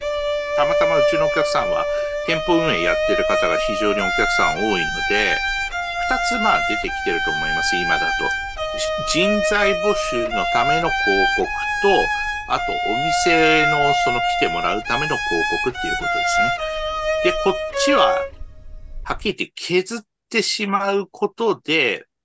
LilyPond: \new Staff \with { instrumentName = "violin" } { \time 4/4 \tempo 4 = 105 d''1 | dis''2. f''4 | g''2 f''2 | g''2. dis''4~ |
dis''2 f''4 g''4 | gis''2 f''2~ | f''2 gis''4. fis''8 | f''4 dis''2 cis''4 | }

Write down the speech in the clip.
たまたまうちのお客さんは店舗運営やってる方が非常にお客さん多いので、二つまあ出てきてると思います、今だと。人材募集のための広告と、あとお店のその来てもらうための広告っていうことですね。で、こっちは、はっきり言って削ってしまうことで、